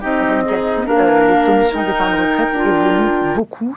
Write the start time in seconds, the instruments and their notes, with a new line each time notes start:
0.00 bassoon C4, clarinet D#4, oboe G4, flute D#5
0.44 oboe D#4, clarinet G#4
0.83 bassoon A#3, clarinet D4, oboe A#4, flute F5
1.70 bassoon D#4, clarinet D#4, flute G5
2.52 bassoon D4, clarinet F4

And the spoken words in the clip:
Anthony Calci, euh, les solutions d'épargne retraite évoluent beaucoup.